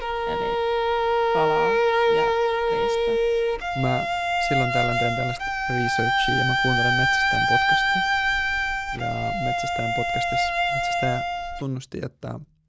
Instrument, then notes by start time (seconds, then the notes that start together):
violin
0.00 A#4
3.60 F5
5.39 G5
8.99 F5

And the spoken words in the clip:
Eli kalaa ja riistaa. Mä silloin tällöin teen tällaista researchia ja mä kuuntelen Metsästäjän podcastia. Ja Metsästäjän podcastissa metsästäjä tunnusti, että